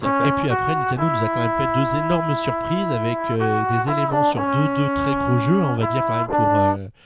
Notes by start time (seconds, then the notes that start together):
0.02 C#4
0.49 F#4
0.97 E4
3.39 F#4
3.87 E4
4.11 D4
4.37 C#4
5.81 E4
6.31 D4